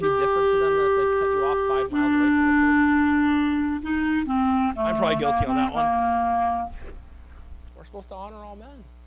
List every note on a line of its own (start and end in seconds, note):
0.00 1.90 G4
1.90 3.81 D4
3.82 4.25 D#4
4.25 4.73 C4
4.75 5.21 A3
5.21 5.45 A#3
5.45 5.69 C4
5.74 6.69 A#3